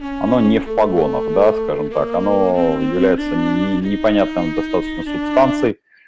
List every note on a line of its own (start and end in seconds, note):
0.00 0.63 C#4
0.66 1.91 A3
1.91 2.55 A#3
2.56 3.18 C4
3.18 3.81 D4
3.84 5.06 D#4
5.06 5.69 D4